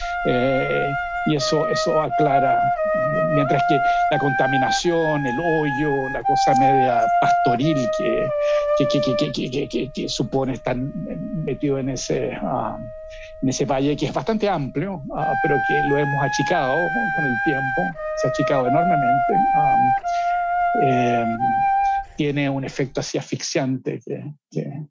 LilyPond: \new Staff \with { instrumentName = "flute" } { \time 4/4 \tempo 4 = 87 f''2 dis''4 f''4 | dis''4 f''4 g''4 gis''4~ | gis''4 g''4 f''4 dis''4 | d''4. dis''2~ dis''8~ |
dis''1~ | dis''2 g''4 gis''4 | g''2 dis''4 f''4 | g''4 f''2 g''4 | }